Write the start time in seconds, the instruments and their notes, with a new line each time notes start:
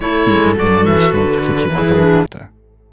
0.00 cello A3, clarinet E4, viola A4, oboe C#5
0.27 cello G#3
0.55 cello F#3, clarinet F#4, oboe D5
0.85 cello E3, oboe E5
1.13 cello D3, oboe B4
1.69 cello E3, clarinet E4, viola G#4
1.97 clarinet D4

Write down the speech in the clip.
i niewiele myśląc chwyciła za łopatę.